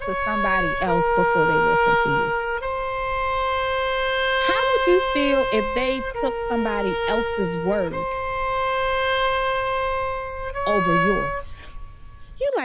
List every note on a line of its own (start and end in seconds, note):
0.00 0.87 C#5
0.87 2.61 A#4
2.61 6.14 C5
6.14 7.90 A#4
7.92 10.53 C5
10.53 11.41 C#5